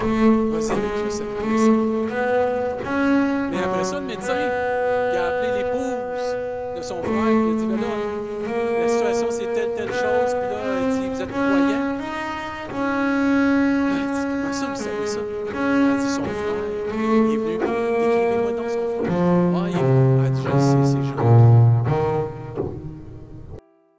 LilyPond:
\new Staff \with { instrumentName = "double bass" } { \time 4/4 \tempo 4 = 85 a4 gis4 a4 b4 | cis'4 fis4 b2~ | b2 a4 gis4 | ais2 b4 c'4 |
cis'4 dis'4 cis'2~ | cis'4 gis4 cis'4 gis4 | a4 ais2 f4 | c4 cis4 ais,4 dis4 | }